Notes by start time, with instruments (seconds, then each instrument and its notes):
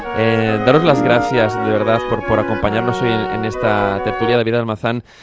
0.00 bassoon A#3, clarinet A#4, oboe C#5, flute F#5
0.45 bassoon C4, clarinet G#4, oboe D#5
0.90 bassoon D4, oboe A#4, flute F5
1.31 bassoon D#4, clarinet F#4, flute F#5
1.56 bassoon C#4
1.75 bassoon B3, oboe D#5, flute G#5
2.18 bassoon C#4, clarinet F4, oboe C#5
2.41 oboe B4
2.63 bassoon F#3, clarinet F#4, oboe A#4, flute F#5
3.51 bassoon B3, oboe B4, flute D#5
3.71 flute E5
3.95 oboe C#5, flute F#5
4.18 bassoon A#3